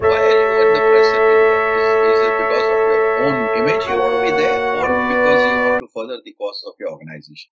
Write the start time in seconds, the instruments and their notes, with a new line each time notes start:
0.00 tuba A3, trombone A4, horn C#5, trumpet E5
3.86 tuba A#3, trombone F#4, trumpet F#5
4.82 tuba B3, horn B4, trumpet D5